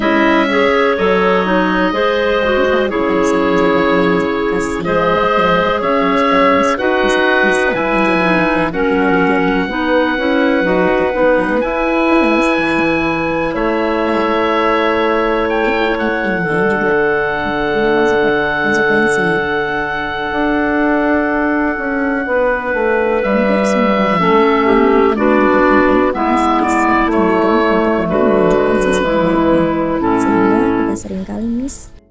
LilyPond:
<<
  \new Staff \with { instrumentName = "oboe" } { \time 4/4 \tempo 4 = 62 e''4 dis''2 cis''4~ | cis''4 dis''4 e''4 fis''4 | gis''4 fis''2. | gis''2 e''2 |
g''8 fis''2.~ fis''8~ | fis''1 | e''2 d''4 e''8 d''8 | cis''4 b'2 a'4 | }
  \new Staff \with { instrumentName = "clarinet" } { \time 4/4 dis''8 cis''4. c''4 gis'4~ | gis'4 c''4 cis''4 b'4~ | b'4 ais'4 b'2~ | b'2 cis''2~ |
cis''4 a'2.~ | a'2. b'4~ | b'4 a'8 g'8 fis'4 e'4~ | e'4 fis'4 e'2 | }
  \new Staff \with { instrumentName = "clarinet" } { \time 4/4 e'8 gis'8 a'8 dis'8 gis'8 fis'8 e'4~ | e'4 gis'2 fis'4 | e'8 dis'8 cis'4 dis'8 e'8 fis'8 dis'8 | e'1~ |
e'4 d'2.~ | d'1~ | d'4 cis'4 d'4 b4 | a4. gis16 fis16 gis4 cis'4 | }
  \new Staff \with { instrumentName = "bassoon" } { \time 4/4 cis'4 fis4 gis4 cis4~ | cis4 gis4 cis'4 dis'4 | e'4 fis'4 b8 cis'8 dis'8 b8 | e'4 e4 a2~ |
a4 d2.~ | d4 d'4. cis'8 b8 a8 | g4 a4 b4 gis4 | a4 d4 e4 a,4 | }
>>